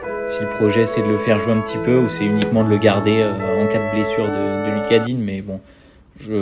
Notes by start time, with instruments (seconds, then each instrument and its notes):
0.00 tuba G#3, trombone E4, horn B4, trumpet B4
0.86 tuba A3, trumpet C#5
1.28 horn A4
1.68 tuba E3, trumpet B4
2.13 trombone B3, horn G#4
2.55 tuba A2, trombone C#4, horn E4, trumpet A4
3.38 tuba A3, trombone A4, horn C#5, trumpet E5
4.23 tuba D4, horn D5, trumpet F#5
4.67 tuba C#4